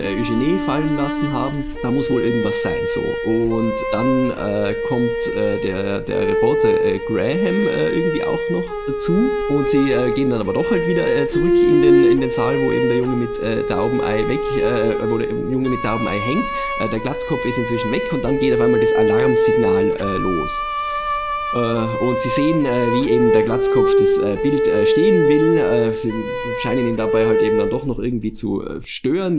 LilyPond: \new Staff \with { instrumentName = "viola" } { \time 4/4 \tempo 4 = 69 d'2 ais'2 | c''4 ais'2 a'4 | ais'2 gis'2 | ais'4 f'4 ais'4 gis'4~ |
gis'2 cis''4. b'8~ | b'4 a'2 d''4~ | d''4 c''4 b'8 a'8 g'4 | a'2 b'4 a'4 | }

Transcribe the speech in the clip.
äh, Eugenie fallen lassen haben. Da muss wohl irgendwas sein sein so. Und dann äh, kommt äh, der, der Reporter äh, Graham äh, irgendwie auch noch dazu und sie äh, gehen dann aber doch halt wieder äh, zurück in den, in den Saal, wo eben der Junge mit äh, Taubenei weg, äh, wo der Junge mit Taubenei hängt. Äh, der Glatzkopf ist inzwischen weg und dann geht auf einmal das Alarmsignal äh, los. Äh, und sie sehen, äh, wie eben der Glatzkopf das äh, Bild stehen will. sie scheinen ihn dabei halt eben dann doch noch irgendwie zu stören.